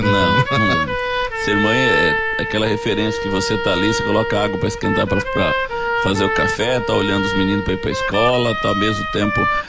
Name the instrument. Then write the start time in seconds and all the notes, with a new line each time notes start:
oboe
0.01 B4
0.45 C#5
0.86 B4
1.29 A4
2.63 A#4
4.82 A4
5.06 B4
5.24 C5
5.69 A#4
6.14 A4
6.58 A#4
7.90 C5
8.12 D5
8.32 D#5
9.20 D5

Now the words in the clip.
Não, não damos. Ser mãe é, é aquela referência que você tá ali, você coloca água para esquentar para fazer o café, tá olhando os meninos para ir para a escola, tá ao mesmo tempo